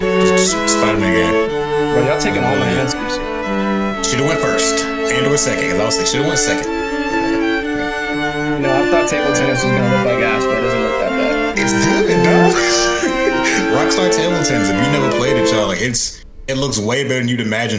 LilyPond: <<
  \new Staff \with { instrumentName = "violin" } { \time 4/4 \tempo 4 = 122 cis''4 e''4 cis''4 fis''4~ | fis''2. e''4~ | e''1~ | e''8 fis''4 a''4. g''8 fis''8~ |
fis''4. a''4 g''4. | f''8 e''2 f''4 g''8~ | g''8 a''4 g''2~ g''8~ | g''4 f''4. e''16 d''16 c''4 | }
  \new Staff \with { instrumentName = "violin" } { \time 4/4 a'4 b'4 a'2~ | a'2 b'2 | a'1~ | a'1~ |
a'4. d''2 c''8 | b'8 c''2. ais'8~ | ais'8 a'4 d''4 c''8 ais'8 a'8~ | a'2 b'4 a'4 | }
  \new Staff \with { instrumentName = "viola" } { \time 4/4 fis'4 e'2 d'4~ | d'1 | cis'1~ | cis'8 d'4 e'8 d'8 e'4 d'8~ |
d'4. f'4 d'4 g'8~ | g'2~ g'8 c'8 d'8 e'8~ | e'8 f'2 e'4.~ | e'4. d'4 e'16 f'16 e'4 | }
  \new Staff \with { instrumentName = "cello" } { \time 4/4 fis4 gis4 a4 d4~ | d4 d'8 cis'8 b8 a8 g4 | a1~ | a8 d'4 cis'2 d'8~ |
d'8 d4 d'4 b4 g8~ | g8 c'4 ais4 a4 g8~ | g8 f4 ais4 c'4 cis'8~ | cis'8 a8 d'4 gis4 a4 | }
>>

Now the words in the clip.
Spider Man game Bro, y'all taking all my Yeah. answers. should have went first and or second. Because I was like, should have went second, but uh, You know, I thought table tennis was gonna look like ass, but it doesn't look that bad. it's good, dog. Rockstar Table Tennis. If you never played it, y'all, like it's it looks way better than you'd imagine